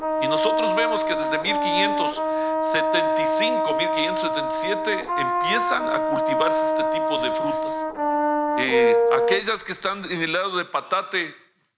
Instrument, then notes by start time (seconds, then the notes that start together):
trombone
0.00 D#4
1.45 D4
2.15 D#4
5.07 F4
5.77 D#4
7.95 D4
8.69 A#3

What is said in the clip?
y nosotros vemos que desde 1575, 1577 empiezan a cultivarse este tipo de frutas. Eh, aquellas que están en el lado de patate,